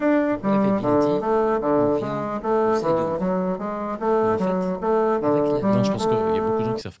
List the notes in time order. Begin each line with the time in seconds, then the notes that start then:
0.00 D4
0.42 G3
0.81 D3
1.20 A3
1.61 D3
2.00 G#3
2.42 A3
2.81 E3
3.19 F#3
3.58 G#3
3.99 A3
4.38 F#3
4.81 A3
5.20 D3
5.61 G3
5.97 A3